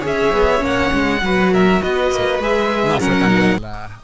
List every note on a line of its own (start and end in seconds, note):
0.00 0.32 C#4
0.00 0.58 G#4
0.00 1.19 C#5
0.06 0.64 E5
0.32 0.61 B3
0.58 0.90 A#3
0.58 1.17 C#4
0.64 1.53 F#5
0.92 1.21 G#3
1.21 1.81 F#3
1.21 2.41 F#4
1.21 1.53 B4
1.53 1.82 A#4
1.53 1.82 E5
1.82 2.11 B3
1.82 2.99 B4
1.82 2.41 D#5
2.11 2.38 A#3
2.38 2.98 G#3
2.38 2.99 G#4
2.38 3.00 E5
2.99 3.58 F#3
2.99 3.27 C#4
2.99 3.58 A#4
2.99 3.58 F#5
3.27 3.57 D#4